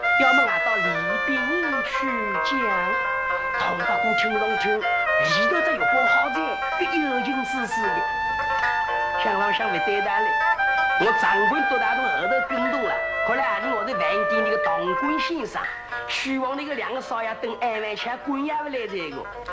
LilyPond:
\new Staff \with { instrumentName = "trumpet" } { \time 4/4 \tempo 4 = 125 f''4 e''4 d''2 | c''1 | f''4 g''4 f''8 dis''8 d''8 dis''8 | f''4 g''2. |
a''1 | g''4 a''4 g''4 a''4 | g''4. f''8 e''2~ | e''4 d''2 c''4 | }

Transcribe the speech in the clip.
要么俺到里边去讲。唐伯虎听上去里头这有包好在，有劲丝丝的。想上想不对的嘞，我长官多大从后头跟动了。后来啊，你我在饭店那个当官先生，希望那个两个少爷等二万钱滚也不来这个。